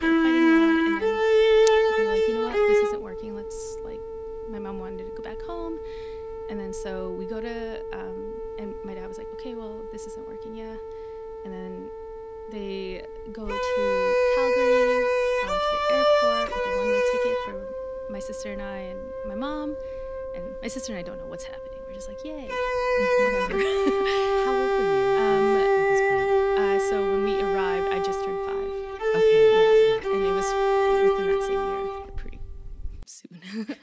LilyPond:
\new Staff \with { instrumentName = "violin" } { \time 4/4 \tempo 4 = 60 e'4 a'4. gis'8 a'4~ | a'1~ | a'1~ | a'4. b'2 d''8~ |
d''8 b'4 c''2~ c''8~ | c''2~ c''8 b'4 g'8~ | g'1~ | g'4 a'4 g'2 | }